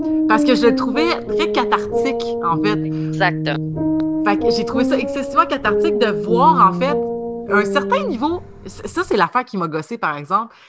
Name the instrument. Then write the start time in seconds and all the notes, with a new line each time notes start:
tuba
0.00 D#4
0.31 D4
0.63 C4
0.94 A#3
1.26 G#3
1.91 A#3
2.49 D#3
3.76 D#4
4.41 A#3
4.72 C4
5.00 C#4
5.64 G#3
6.27 F3
6.88 A#3
7.47 G3